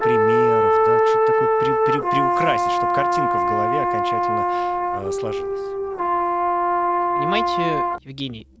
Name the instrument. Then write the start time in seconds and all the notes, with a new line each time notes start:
trombone
0.00 A4
2.01 F4
5.01 G4
5.98 F4